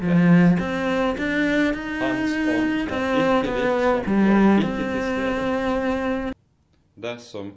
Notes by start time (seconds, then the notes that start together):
0.00 F3
0.59 C4
1.17 D4
1.73 D#4
2.89 C4
3.44 B3
4.06 G3
4.61 C4